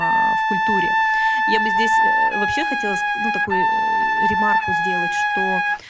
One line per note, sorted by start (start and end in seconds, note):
0.00 2.31 A5
2.31 3.46 G#5
3.49 4.60 A5
4.60 5.76 G#5